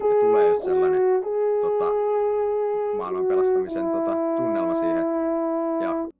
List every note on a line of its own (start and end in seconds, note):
0.00 0.61 G#4
0.63 1.22 F#4
1.22 3.06 G#4
3.07 3.66 F#4
3.66 6.11 E4